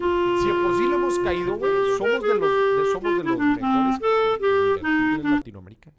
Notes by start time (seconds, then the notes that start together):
0.00 F4
1.60 G4
2.01 A#4
2.21 G#4
2.39 G4
3.01 F4
3.23 E4
3.36 D4
3.59 C4
4.00 A4
4.39 G4
4.80 D#4
5.20 D4